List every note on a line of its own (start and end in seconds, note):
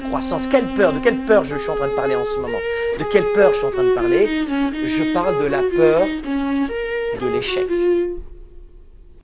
0.00 1.49 C4
1.50 2.47 G#4
2.47 2.96 A#4
3.00 3.73 G#4
3.73 3.98 F#4
3.99 4.23 F4
4.23 4.47 D#4
4.47 4.71 C#4
4.72 5.22 D#4
5.22 5.47 G#4
5.49 5.71 F#4
5.71 5.95 F4
5.96 6.21 D#4
6.24 6.68 C#4
6.68 7.18 A#4
7.20 7.45 G#4
7.47 7.68 F#4
7.68 8.18 F4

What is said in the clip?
croissance? Quelle peur? De quelle peur je suis en train de parler en ce moment? De quelle peur je suis en train de parler? Je parle de la peur de l'échec.